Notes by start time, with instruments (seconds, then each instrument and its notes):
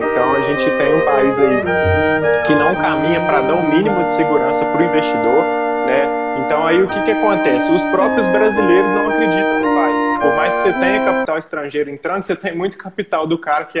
0.00 tuba D#4, trombone G4, horn A#4, trumpet D#5
0.28 tuba C#4
0.54 tuba C4, horn C5
0.83 tuba A#3
1.07 tuba G#3, trombone G#4
1.36 tuba G3, horn D5, trumpet F5
1.50 trumpet D#5
1.62 tuba F3, trombone A#4, horn D#5, trumpet G5
1.82 tuba F#2
1.93 tuba D#3
2.21 tuba A#3, horn D5, trumpet G#5
2.46 trombone F4
2.72 tuba D#3, trombone D#4, horn A#4, trumpet G5
3.03 tuba F3
3.28 tuba G3
3.57 tuba D#3
3.82 tuba A#3, trombone D4, trumpet F5
6.87 trombone D#4, tuba D#4, trumpet G5
7.43 tuba D4
7.97 tuba C4, horn C5, trumpet G#5
8.53 tuba D4, trombone F4, horn A#4
9.05 trombone D#4, tuba D#4, trumpet G5
9.62 tuba D4, trombone F4, trumpet A#5
10.17 tuba A#3, horn D5, trumpet G5
10.71 tuba C4, trombone E4, horn C5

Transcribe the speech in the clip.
Então, a gente tem um país aí que não caminha para dar o um mínimo de segurança para o investidor. Né? Então, aí o que, que acontece? Os próprios brasileiros não acreditam no país. Por mais que você tenha capital estrangeiro entrando, você tem muito capital do cara que